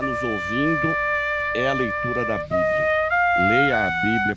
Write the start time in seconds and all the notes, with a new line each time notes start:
0.00 D5
2.50 D#5
3.10 F5
3.70 F#5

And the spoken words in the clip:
nos ouvindo é a leitura da Bíblia. Leia a Bíblia,